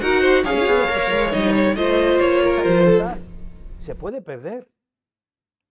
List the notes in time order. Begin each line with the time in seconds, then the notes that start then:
0.00 D#4 F#4 A#4 F#5
0.21 C5
0.44 C#4 G#4 C#5 F5
0.66 B3
0.88 A#3 A#4
1.10 G#3
1.31 G3 D#4 D#5
1.55 C#5
1.75 A3 F4 C5 D#5
2.19 A#3 C#5
2.43 A#4
2.63 F3 C5
2.84 A4